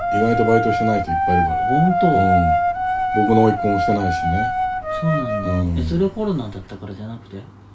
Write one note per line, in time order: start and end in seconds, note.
0.00 1.05 F5
1.06 1.48 G5
1.48 1.89 F#5
1.89 2.73 F5
2.73 3.56 F#5
3.56 3.97 F5
3.97 4.81 F#5
4.82 5.65 D#5